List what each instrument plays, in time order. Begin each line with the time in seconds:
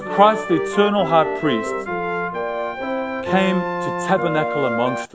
0.00 tuba F#3, trombone D4, horn A4, trumpet D5
0.47 tuba G3, trombone G4, horn A#4
0.72 trombone F4, horn A4
0.96 tuba C4, trombone E4, horn G4, trumpet E5
1.20 tuba A#3, trombone D4
1.41 tuba A3, trombone C4, horn C5
1.62 tuba G3, horn A#4
1.85 tuba F3, trombone F4, horn A4, trumpet F5
2.32 tuba A#3, horn D5, trumpet G5
2.75 tuba C4, horn C5
2.81 trombone E4
3.24 tuba F3, trombone F4, trumpet A5
4.15 tuba A#3, horn D5, trumpet F5
4.85 trumpet G5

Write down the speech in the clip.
Christ, the eternal high priest, came to tabernacle amongst